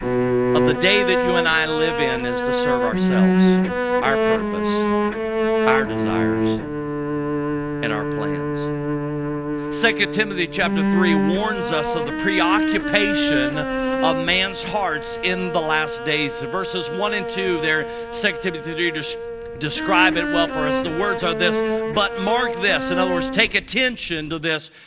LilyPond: \new Staff \with { instrumentName = "cello" } { \time 4/4 \tempo 4 = 82 b,4 b4 ais4 b4 | fis4 b8 a8 gis4 a4 | a,4 d2.~ | d2~ d8 g4 ais8~ |
ais8 dis'4 d'4 c'4 ais8~ | ais1~ | ais2. dis'8 d'8 | c'8 ais8 a4 ais4 c'4 | }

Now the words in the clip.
of the day that you and I live in is to serve ourselves. our purpose, our desires, and our plans. 2 Timothy chapter 3 warns us of the preoccupation of man's hearts in the last days. Verses 1 and 2 there, 2 Timothy 3 describe it well for us. The words are this, but mark this. In other words, take attention to this.